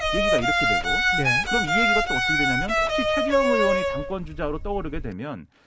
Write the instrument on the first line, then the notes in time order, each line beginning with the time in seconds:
violin
0.00 D#5
0.41 F5
0.83 F#5
1.24 G#5
1.46 F#5
1.67 F5
2.06 F#5
2.68 E5
2.88 D#5
3.29 C#5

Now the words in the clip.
얘기가 이렇게 되고 예. 그럼 이 얘기가 또 어떻게 되냐면 혹시 최재형 의원이 당권 주자로 떠오르게 되면